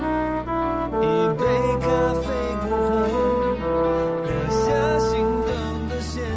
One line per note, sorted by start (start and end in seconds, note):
0.00 0.44 D#4
0.45 0.89 E4
0.90 1.35 A3
1.36 1.79 B3
1.79 2.23 E3
2.23 2.68 G#3
2.68 3.10 A3
3.10 3.55 B3
3.59 4.45 E3
4.45 5.55 A3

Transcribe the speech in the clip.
一杯咖啡过后，留下心动的线